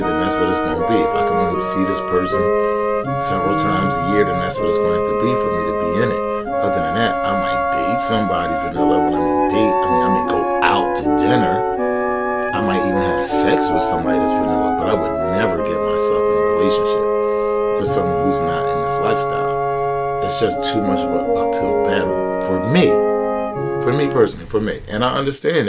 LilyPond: <<
  \new Staff \with { instrumentName = "flute" } { \time 4/4 \tempo 4 = 79 fis''4 f''4 dis''2 | f''2 dis''2~ | dis''8 f''2. fis''8 | gis''8 a''4 gis''4 fis''4 gis''8~ |
gis''4. fis''4 gis''8 fis''8 e''8~ | e''8 dis''2. f''8~ | f''1~ | f''4 dis''2 cis''4 | }
  \new Staff \with { instrumentName = "saxophone" } { \time 4/4 dis''4 cis''2 c''4 | cis''2 c''2~ | c''8 cis''2. a'8 | b'8 cis''4. b'8 a'4 d''8~ |
d''8 cis''8 b'8 a'4 gis'4. | ais'8 c''2. cis''8~ | cis''2. gis'4 | ais'2 gis'2 | }
  \new Staff \with { instrumentName = "horn" } { \time 4/4 ais'2. gis'4~ | gis'1~ | gis'2.~ gis'8 fis'8~ | fis'4. f'4 fis'4.~ |
fis'8 f'4 fis'8 e'8 dis'4 e'8 | fis'8 gis'2.~ gis'8~ | gis'2. cis'4~ | cis'2 c'4 f'4 | }
  \new Staff \with { instrumentName = "tuba" } { \time 4/4 dis'4 ais8 gis8 fis4 gis4 | cis8 dis8 cis4 gis2~ | gis8 cis'2. d'8~ | d'8 cis'8 b8 cis'4 d'8 cis'8 b8~ |
b8 cis'4 d'8 cis'8 c'4 cis'8~ | cis'8 gis2. cis8~ | cis2. cis'8 c'8 | ais8 gis8 fis4 gis4 cis4 | }
>>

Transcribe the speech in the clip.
then that's what it's going to be. If I can only see this person several times a year then that's what it's going to have to be for me to be in it. Other than that I might date somebody vanilla. When I mean date I mean I may go out to dinner. I might even have sex with somebody that's vanilla but I would never get myself in a relationship with someone who's not in this lifestyle it's just too much of an uphill battle for me. For me personally, for me. And I understand